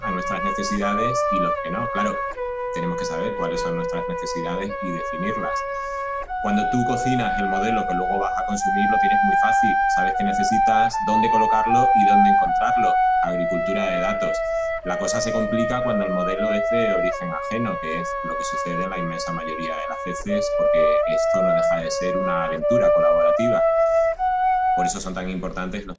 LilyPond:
\new Staff \with { instrumentName = "flute" } { \time 4/4 \tempo 4 = 77 cis''4 d''4 cis''4 b'4~ | b'2 cis''2 | fis''2. g''4~ | g''4 fis''8 g''8 a''4 g''4 |
fis''4 e''2 dis''4~ | dis''4 e''4 cis''2~ | cis''2 d''4 e''4 | cis''4 d''4 e''4 fis''4 | }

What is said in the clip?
a nuestras necesidades y los que no. Claro, tenemos que saber cuáles son nuestras necesidades y definirlas. Cuando tú cocinas el modelo que luego vas a consumir, lo tienes muy fácil. Sabes qué necesitas, dónde colocarlo y dónde encontrarlo. Agricultura de datos. La cosa se complica cuando el modelo es de origen ajeno, que es lo que sucede en la inmensa mayoría de las veces, porque esto no deja de ser una aventura colaborativa. Por eso son tan importantes los